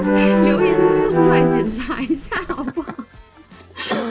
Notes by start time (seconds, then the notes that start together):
0.00 G3 D4 B4
0.31 E4
0.54 D#3 F#3 F#4 A4
1.10 E3 B3 E4 G4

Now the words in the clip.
留言送出来检查一下好不好？